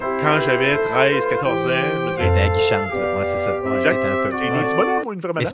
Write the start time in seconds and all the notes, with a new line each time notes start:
0.00 C4 E4 G4 C5
0.34 B3
0.71 A3 A4
1.08 F4 B4
1.43 E3 G4 C5 G5
2.16 F2 A4 F5
2.54 A3
2.89 B3 G4 D5
3.61 C4 C5 E5
4.30 F#4 D5
4.37 A4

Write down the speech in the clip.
quand j'avais 13, 14 ans, je me Elle disais, était aguichante, là. Ouais, c'est ça. Ouais, Exact. un peu. c'est ouais. des petits bonhommes ou une vraie madame?